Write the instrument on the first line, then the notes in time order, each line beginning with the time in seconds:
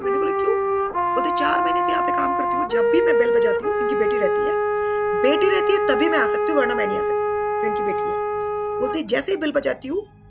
trombone
0.00 G4
0.93 F4
2.69 A#4
3.62 G#4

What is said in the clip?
मैंने बोले, क्यों? बोलते, चार महीने से यहाँ पे काम करती हूँ, जब भी मैं बेल बजाती हूँ, इनकी बेटी रहती है। बेटी रहती है तभी मैं आ सकती हूँ, वरना मैं नहीं आ सकती। जो इनकी बेटी है। बोलते जैसे ही बिल बजाती हूँ,